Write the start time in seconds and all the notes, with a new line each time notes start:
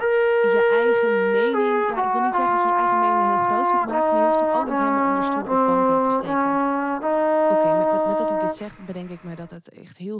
0.00 A#4
1.53 G#4
1.96 F#4
2.32 F4
3.89 D#4
4.67 C#4
5.45 C4
6.24 C#4
7.01 D#4